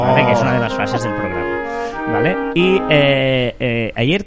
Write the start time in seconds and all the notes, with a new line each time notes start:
0.00 G3 A#3 A#4 D#5
0.31 C#5
0.64 G#3 C4 C5
0.99 D#4 G#4
1.29 C#3 F4 A#4
1.61 A#3
1.91 D#3 D#4 G4
2.25 C#4
2.54 G#2 C4 D#4 G#4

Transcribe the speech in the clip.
¿vale? Que es una de las frases del programa. ¿Vale? Y eh, eh, ayer